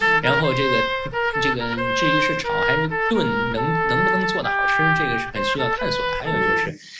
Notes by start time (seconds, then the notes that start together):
0.00 A4
0.22 A#4
0.43 C5
1.12 A#4
1.33 A4
1.59 A#4
1.76 C5
2.43 A#4
2.90 A4
3.14 A#4
3.56 A4
4.42 G4
5.34 C5
5.57 A4
5.78 B4
6.23 A4